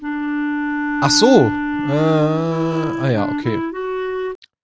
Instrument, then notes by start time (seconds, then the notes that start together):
clarinet
0.00 D4
2.48 E4
3.12 D4
3.42 E4
3.72 F#4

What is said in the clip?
Ach so. Äh, ah ja, okay.